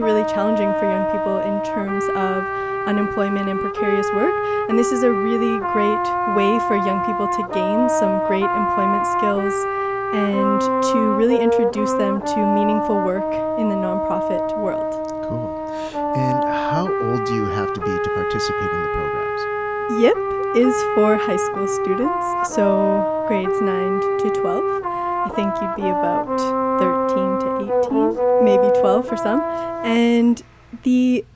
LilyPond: \new Staff \with { instrumentName = "trombone" } { \time 4/4 \tempo 4 = 64 dis'2 g'2 | gis'4 g'4 f'2 | dis'4 f'4 g'4 c'4 | ais8 c'8 d'4 dis'2~ |
dis'4 d'4 g'4 gis'4~ | gis'4. g'8 gis'4 g'8 f'8 | dis'4 g'4. f'8 e'8 d'8 | c'4. b16 a16 b4 e'4 | }